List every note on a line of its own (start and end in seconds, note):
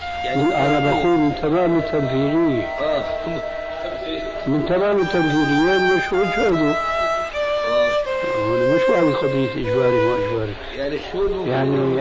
0.00 1.51 F5
1.51 4.97 E5
4.97 6.12 G5
6.13 6.51 F5
6.52 7.29 E5
7.33 8.05 D5
8.05 9.58 C5
9.63 10.40 B4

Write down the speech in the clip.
يعني أنا بقول من تمام التمثيليه آه. من تمام إنه الشهود شهدوا آه. هون مش هذه قضية إجباري ما إجباري. يعني الشهود يعني